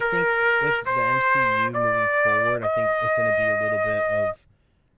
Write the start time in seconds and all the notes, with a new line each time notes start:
0.00 A#4
0.85 C5
1.73 D5
2.62 D#5